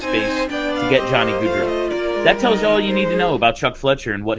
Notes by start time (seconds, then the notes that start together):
0.00 C4 D#4 C5 G#5
0.48 B3 D4 D5 G5
0.75 F5
0.94 C4 G4 C5 D#5
1.18 A#3
1.42 A3 F4 F5
1.67 D#5
1.89 A#3 A#4 D5
2.14 G#3
2.38 G3 D#4 D#5
2.62 D#3
2.85 G#3 C5
3.11 G#4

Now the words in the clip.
space to get Johnny Gaudreau. That tells you all you need to know about Chuck Fletcher and what